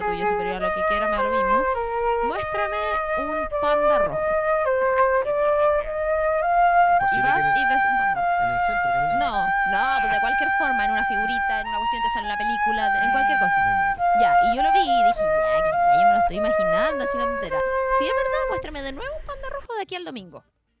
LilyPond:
\new Staff \with { instrumentName = "flute" } { \time 4/4 \tempo 4 = 103 gis'4 dis''4 c''4 ais'4 | dis''2 d''4 dis''4 | c''4 d''4 dis''4 f''4 | g''2 f''2 |
g''1 | ais''4 gis''4 g''2 | f''4 g''8 f''8 dis''4 f''4 | dis''4 cis''4 c''2 | }